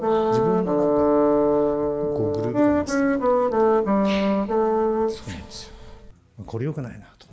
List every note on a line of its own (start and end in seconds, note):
0.00 0.64 A3
0.64 2.52 D3
2.52 2.84 D4
2.87 3.19 C#4
3.19 3.50 B3
3.50 3.82 A3
3.85 4.47 G3
4.47 5.11 A3